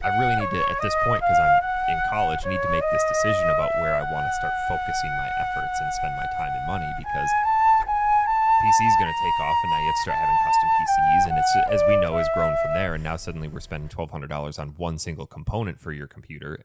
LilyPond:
\new Staff \with { instrumentName = "flute" } { \time 4/4 \tempo 4 = 149 fis''4 cis''4 dis''4 f''4 | fis''2 cis''4 dis''4~ | dis''4 e''4 fis''2~ | fis''1~ |
fis''4. gis''4 a''4 gis''8~ | gis''8 a''2 ais''4.~ | ais''4 a''2 g''4 | fis''4 d''4 e''2 | }